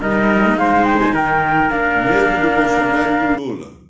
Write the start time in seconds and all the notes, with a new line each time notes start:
0.00 G3 D#4 A#4 D#5
0.56 G#3 C5 F5
0.84 G5
0.99 G#5
1.13 D#3 A#4 G5
1.69 A#3 D4 F5